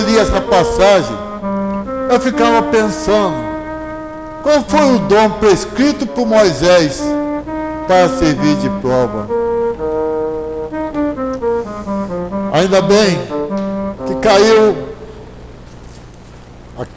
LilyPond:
\new Staff \with { instrumentName = "bassoon" } { \time 4/4 \tempo 4 = 129 c'4 ais4 gis4 g4 | c'4 d'4 dis'2~ | dis'2 g4 gis4~ | gis4 cis2 d'4 |
dis'4 c'4 g4 gis4 | ais4 dis2 dis'8 d'8 | c'8 ais8 gis8 g8 f8 g8 gis8 g8 | f8 d8 g4 c2 | }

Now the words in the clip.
li essa passagem, eu ficava pensando: qual foi o dom prescrito por Moisés para servir de prova? Ainda bem que caiu, a